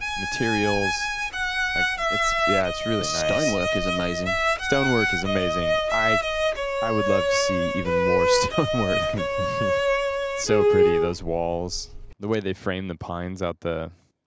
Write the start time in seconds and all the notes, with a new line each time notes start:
0.00 G#5
1.33 F#5
1.97 E5
2.64 D#5
4.25 E5
4.58 F#5
5.25 D#5
5.90 E5
6.21 D#5
6.55 C#5
7.84 B4
8.50 D#5
9.17 C#5
10.46 G#4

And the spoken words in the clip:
Materials, like it's yeah, it's really the nice. stonework is amazing. Stonework is amazing. I I would love to see even more stonework. so pretty those walls, the way they frame the pines out the